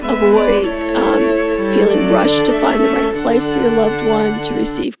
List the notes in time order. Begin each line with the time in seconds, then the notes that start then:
0.00 G#3 B3 B4 E5
0.34 D5
0.62 A3 E4 A4 C#5
1.57 G3
1.87 F#3 A3 D5
2.19 D3 D4
2.49 A3 E5
2.80 C#4
3.13 D3 D4 F#5